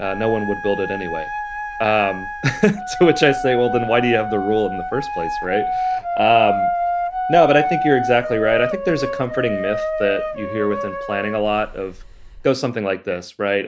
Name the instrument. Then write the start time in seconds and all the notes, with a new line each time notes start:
flute
0.00 G#5
2.75 F#5
4.90 G#5
5.45 F#5
6.01 F5
7.09 F#5
8.19 D#5
8.70 C#5
9.26 D#5
10.34 C#5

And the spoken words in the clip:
Uh, no one would build it anyway." Um, to which I say, "Well, then why do you have the rule in the first place, right?" Um, no, but I think you're exactly right. I think there's a comforting myth that you hear within planning a lot of goes something like this, right?